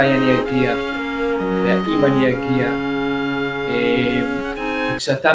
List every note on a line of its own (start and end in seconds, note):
0.00 0.48 C4
0.00 0.45 D#4
0.00 0.93 G#4
0.00 0.45 D#5
0.45 0.94 C#4
0.45 1.85 C#4
0.45 1.35 F5
0.94 1.39 A#3
0.94 1.83 A#4
1.38 1.84 F#3
1.38 2.28 D#5
1.83 2.29 G#3
1.83 2.26 C4
1.83 4.99 G#4
2.26 4.10 C#3
2.26 4.52 C#4
2.26 4.43 F5
4.12 4.56 C#4
4.43 4.55 F#5
4.55 4.99 C4
4.55 4.99 D#4
4.55 4.99 G#5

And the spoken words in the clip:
אני אגיע, והאם אני אגיע, אמ, וכשאתה